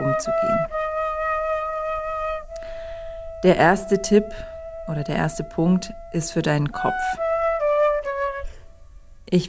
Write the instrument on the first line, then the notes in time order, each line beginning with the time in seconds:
flute
0.00 D#5
0.24 E5
0.70 D#5
2.42 E5
6.72 F#5
7.16 E5
7.60 D5
8.03 C#5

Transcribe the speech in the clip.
umzugehen. Der erste Tipp oder der erste Punkt ist für deinen Kopf. Ich